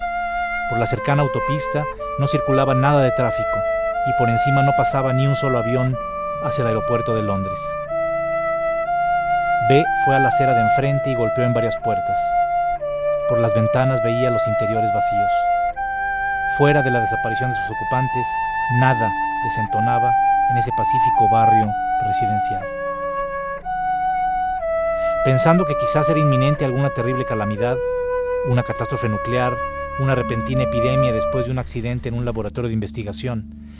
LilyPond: \new Staff \with { instrumentName = "flute" } { \time 4/4 \tempo 4 = 61 f''4 c''4 d''4 e''4 | f''4 e''4 d''2 | e''4 f''4 g''8 f''8 e''4 | f''4 d''4 e''4 f''4 |
g''2 a''2 | g''4 a''8 g''8 fis''4 cis''4 | fis''4 e''4 d''4 cis''4 | b'4 cis''2 d''4 | }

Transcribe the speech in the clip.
Por la cercana autopista no circulaba nada de tráfico y por encima no pasaba ni un solo avión hacia el aeropuerto de Londres. B fue a la acera de enfrente y golpeó en varias puertas. Por las ventanas veía los interiores vacíos. Fuera de la desaparición de sus ocupantes, nada desentonaba en ese pacífico barrio residencial. Pensando que quizás era inminente alguna terrible calamidad, una catástrofe nuclear, una repentina epidemia después de un accidente en un laboratorio de investigación,